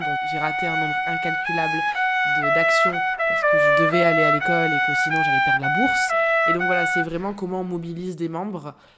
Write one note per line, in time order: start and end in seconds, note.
0.00 1.45 F#5
1.45 1.94 G#5
1.94 2.42 F#5
2.42 2.91 E5
2.92 3.16 F#5
3.18 3.42 E5
3.42 3.90 D5
3.91 4.39 E5
4.40 5.10 F#5
5.10 5.59 G5
5.62 6.09 F#5
6.09 6.57 E5
6.59 7.07 F#5